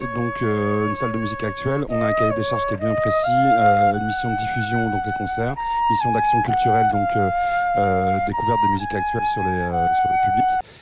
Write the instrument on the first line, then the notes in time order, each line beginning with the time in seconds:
flute
0.00 C#5
1.89 D#5
2.30 C#5
2.79 D#5
3.23 F5
3.92 F#5
5.55 A#5
5.99 G#5
6.47 F#5
6.92 F5
8.31 A#5
8.79 G#5
9.70 F#5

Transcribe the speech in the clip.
donc une salle de musique actuelle, on a un cahier des charges qui est bien précis, une mission de diffusion, donc les concerts, mission d'action culturelle, donc découverte des musiques actuelles sur les sur le public,